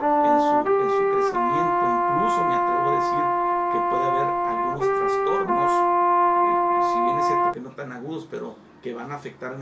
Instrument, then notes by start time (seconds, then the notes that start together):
trombone
0.00 D4
0.65 G4
1.33 F4
4.80 G4
5.47 F4